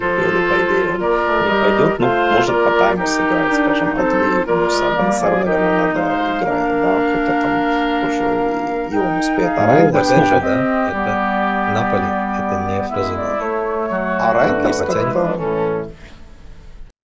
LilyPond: <<
  \new Staff \with { instrumentName = "flute" } { \time 4/4 \tempo 4 = 121 c''2 d''4 dis''4 | f''4 d''4 ais'2 | c''4 d''2 dis''4 | f''1~ |
f''2 g''4 f''4 | g''4 dis''4 d''2~ | d''2 e''8 d''8 cis''4~ | cis''4 b'2 a'4 | }
  \new Staff \with { instrumentName = "oboe" } { \time 4/4 a'2 ais'2 | c''4 ais'4 g'2 | a'4 ais'4. gis'8 g'4 | c''4 ais'2.~ |
ais'2. gis'4 | g'1~ | g'2 e'2 | fis'2 e'8 d'8 cis'4 | }
  \new Staff \with { instrumentName = "clarinet" } { \time 4/4 f'2. g'4 | f'2 dis'2~ | dis'4 f'4 ais4 dis'4~ | dis'4 d'2.~ |
d'2 dis'2 | d'4 c'4 b2~ | b2. a4~ | a2 gis4 e4 | }
  \new Staff \with { instrumentName = "bassoon" } { \time 4/4 f2 ais8 a8 g4 | a4 ais4 dis'4 d'4 | c'4 ais8 gis8 g8 f8 dis4 | gis4 ais2.~ |
ais2 dis'2 | b4 c'4 g2~ | g2 gis4 a4 | fis4 d4 e4 a,4 | }
>>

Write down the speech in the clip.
Пиоли, по идее, он не пойдет. Ну, может, по тайму сыграет, скажем, Адли и Муса. Бенасеру, наверное, надо играть, да. Хотя там тоже и, и он успеет. А ну, Райндерс, опять ну, же, он... да, это Наполе, это не Фразинода. А Райндерс как-то...